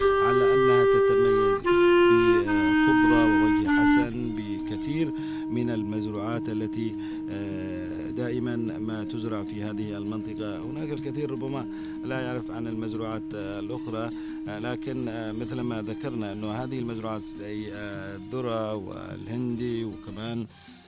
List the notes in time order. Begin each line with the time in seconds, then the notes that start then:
0.00 G4
1.64 F4
2.44 D#4
3.64 D4
4.07 D#4